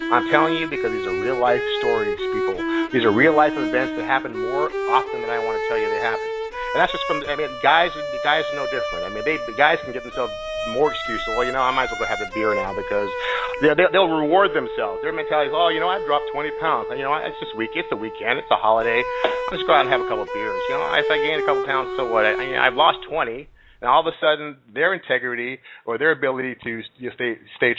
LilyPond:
\new Staff \with { instrumentName = "violin" } { \time 4/4 \tempo 4 = 83 e'4 fis'4 gis'4 fis'8 e'8 | dis'2 fis'8 g'8 a'4~ | a'4 b'8 cis''8 d''2~ | d''2 dis''4 e''4 |
f''4 c''8 b'4. a'4~ | a'1~ | a'2 b'4 fis'4 | b'4 a'8 g'8 fis'2 | }